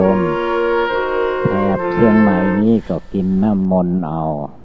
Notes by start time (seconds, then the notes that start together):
0.00 A#3 F4 A#4 C#5
0.87 D#3 F#4 C5
1.75 F3 F4 A4
2.20 D#4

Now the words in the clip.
มแถบเสียงใหม่นี้ก็กินน้ำมนต์เอา